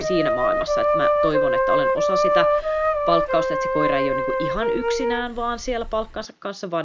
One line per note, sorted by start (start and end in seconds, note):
0.00 0.65 D#5
0.66 1.31 D5
1.32 1.96 C5
1.96 2.61 D5
2.62 2.94 D#5
2.94 3.27 D5
3.27 4.58 C5
4.60 5.25 A#4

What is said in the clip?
siinä maailmassa, että mä toivon, että olen osa sitä palkkausta, että se koira ei ole niin kuin ihan yksinään vaan siellä palkkansa kanssa, vaan